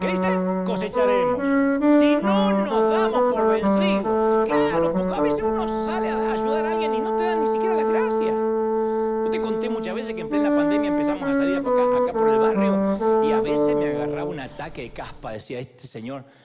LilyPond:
\new Staff \with { instrumentName = "bassoon" } { \time 4/4 \tempo 4 = 134 fis2 b4 cis'4 | d'4 g4 a4 b8 a8 | g4 a4 d8 e8 fis8 d8 | a1~ |
a1~ | a2. d'4~ | d'4 cis'4 b4 a4 | g4 a4 d2 | }